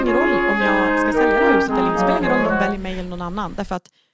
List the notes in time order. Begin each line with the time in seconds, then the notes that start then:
0.00 C#3 F4 G#4 C#5
0.59 G#3 D#4 C5
1.12 D#3 G4 A#4
1.37 C#4
1.64 G#3 C4 D#4 G#4
1.93 F#3 A#3
2.19 F3 G#3 G#4 C#5
2.48 F#4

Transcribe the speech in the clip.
ingen roll om jag ska sälja det här huset eller inte. Det spelar ingen roll om de väljer mig eller någon annan. Därför att